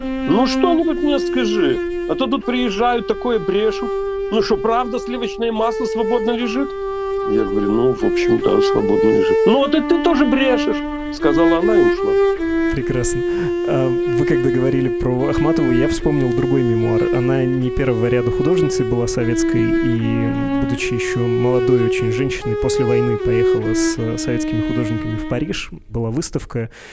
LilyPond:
\new Staff \with { instrumentName = "viola" } { \time 4/4 \tempo 4 = 75 c'4 f'2 g'4~ | g'2. a'4 | g'2 f'8 g'8 a'4 | d'2 e'8 f'8 g'8 e'8 |
f'2. e'4 | f'2 fis'2 | e'4 cis'4 fis'2 | gis'4 fis'8 e'8 dis'2 | }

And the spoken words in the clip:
Ну, что-нибудь мне скажи. А то тут приезжают, такое брешут. Ну что, правда сливочное масло свободно лежит? Я говорю, ну, в общем, да, свободно лежит. Ну, вот и ты тоже брешешь, сказала она и ушла. Прекрасно. А вы когда говорили про Ахматову, я вспомнил другой мемуар. Она не первого ряда художницей была советской, и, будучи еще молодой очень женщиной, после войны поехала с советскими художниками в Париж. Была выставка,